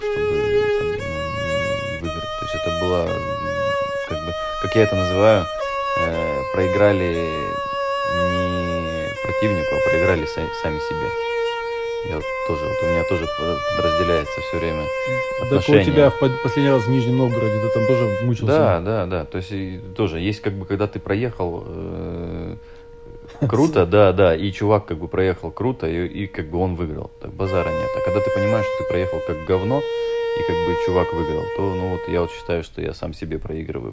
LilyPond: \new Staff \with { instrumentName = "violin" } { \time 4/4 \tempo 4 = 59 gis'4 cis''4 dis''4 cis''4 | dis''4. cis''8 c''4 cis''4~ | cis''4 c''4 ais'2 | c''4 d''4 c''4. ais'8~ |
ais'4 c''4 ais'2~ | ais'1~ | ais'2. c''4~ | c''4 ais'2. | }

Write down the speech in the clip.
чтобы там, ну, выиграть. То есть это было, как бы, как я это называю, э, проиграли не противнику, а проиграли са- сами себе. Я вот тоже, вот у меня тоже подразделяется все время отношения. Так у тебя в последний раз в Нижнем Новгороде, ты там тоже мучился? Да, да, да. То есть тоже есть как бы, когда ты проехал э, круто, да, да, и чувак как бы проехал круто, и, и как бы он выиграл. Так базара нет. А когда ты понимаешь, что ты проехал как говно, и как бы чувак выиграл, то, ну вот я вот считаю, что я сам себе проигрываю,